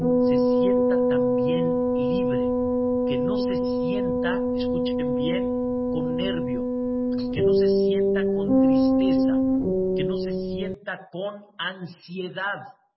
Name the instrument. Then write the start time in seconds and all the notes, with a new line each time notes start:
tuba
0.00 B3
7.37 G3
8.47 C4
9.63 F#3